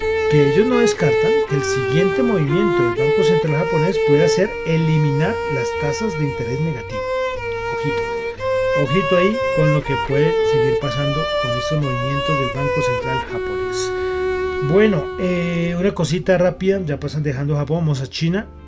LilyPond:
\new Staff \with { instrumentName = "violin" } { \time 4/4 \tempo 4 = 122 a'4. gis'8 a'4 g'4~ | g'4 f'4 a'4 ais'4 | a'4 ais'2.~ | ais'2 c''4 ais'4~ |
ais'4 c''4 cis''4 c''4 | ais'8 a'4. d''2 | cis''4. b'4 ais'8 fis'4~ | fis'1 | }